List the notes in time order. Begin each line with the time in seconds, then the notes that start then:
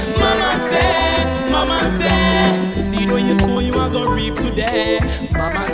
0.00 A3
0.43 B3
0.92 C4
1.80 F#3
2.74 G3
3.66 D3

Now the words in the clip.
Mama say, mama say, seed when you sow you are gonna reap today. Mama